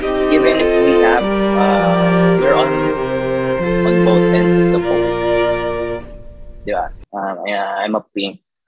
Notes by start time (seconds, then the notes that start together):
0.00 C4 D#4 G4 D#5
0.58 F4 A4
1.18 G3 G4 A#4 D5
1.78 F3
2.40 D#3 C5
2.96 C3
3.58 F3 F4 A4
4.79 A#2 A#4 D5